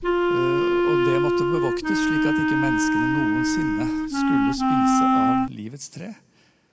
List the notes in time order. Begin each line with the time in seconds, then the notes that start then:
0.02 F4
1.81 D#4
4.10 C#4
4.57 C4